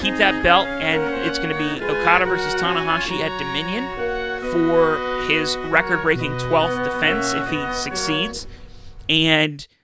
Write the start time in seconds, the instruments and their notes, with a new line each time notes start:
0.00 tuba C4, cello D#4, oboe G#4 D#5
0.42 cello C#4, tuba C#4, oboe F5
0.89 tuba A#3, oboe A#4 F#5
1.10 oboe C5
1.33 oboe C#5
1.56 cello D#4
1.78 tuba G#3, cello F4, oboe B4 G#5
2.21 tuba F#3, cello F#4, oboe A#4 F#5
2.62 tuba C#4, oboe C#5 G#5
2.86 cello F4
3.07 tuba F#3, cello F#4, oboe A#5
3.97 tuba A#3, oboe F#5
4.41 tuba B3, oboe B4 D#5
5.70 tuba F#3, oboe A#4 C#5
6.13 tuba B2, oboe B4 D#5
6.59 tuba B3, cello B3, oboe F#4
7.03 tuba A#3, cello C#4, oboe E5
7.45 tuba B3, cello B3, oboe D#5
7.89 tuba F#3, cello A#3, oboe C#5